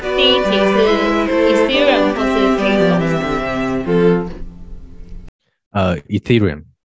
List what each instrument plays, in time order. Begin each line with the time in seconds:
0.00 cello B3, viola F#4, violin B4 D5
0.43 cello G3, viola G4
0.84 cello G#3, viola E4, violin E5
1.26 cello A3, violin A4 C5
1.71 cello B3, viola D4, violin G4 D5
2.14 viola C4, cello C4, violin E5
2.57 cello G3, viola B3, violin D5
2.79 cello F3
2.98 cello E3, viola C4, violin E5
3.23 cello D3
3.40 cello C3
3.84 cello F3, violin F4 A4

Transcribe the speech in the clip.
第一题是 Ethereum 或是 Tezos？呃，Ethereum。